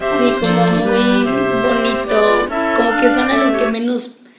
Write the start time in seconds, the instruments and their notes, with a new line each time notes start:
0.00 cello C4, clarinet G4 E5, oboe C5
0.41 cello F3, clarinet A4 D5
0.81 cello G3, clarinet G4, oboe B4
1.23 cello C3, oboe C5, clarinet E5
1.66 cello C4
2.06 cello B3, clarinet D5, oboe D5
2.27 clarinet F4
2.47 cello C#4, clarinet E4 E5, oboe A4
2.87 cello D4, clarinet D4 F5
3.13 oboe D5
3.30 cello A3, clarinet A4 E5
3.51 clarinet G4, oboe C#5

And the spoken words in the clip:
Con sí, como muy bonito, como que son a los que menos,